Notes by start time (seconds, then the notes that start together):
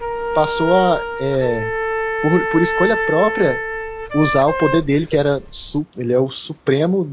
0.00 A#4
1.39 A4
4.10 D5
4.47 C5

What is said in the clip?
passou a, é, por, por escolha própria, usar o poder dele, que era ele é o supremo